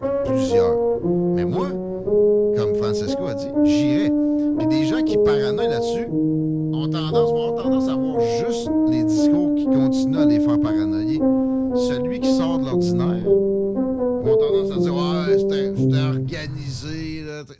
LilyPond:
\new Staff \with { instrumentName = "tuba" } { \time 4/4 \tempo 4 = 118 cis'8 c'8 ais4 f4 fis4 | gis2 cis'4 d'4~ | d'4 dis'4 gis4 ais4 | dis2 ais4 c'4 |
ais4 dis'4 d'4 c'4 | d'4 dis'4 c'4 b4 | c'4 f4 g4 c'8 b8 | a8 g8 f4 g4 c4 | }